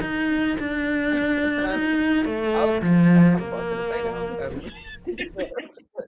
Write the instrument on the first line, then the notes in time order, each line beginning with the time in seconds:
cello
0.00 D#4
0.59 D4
1.69 D#4
2.25 A3
2.82 F3
3.38 A#3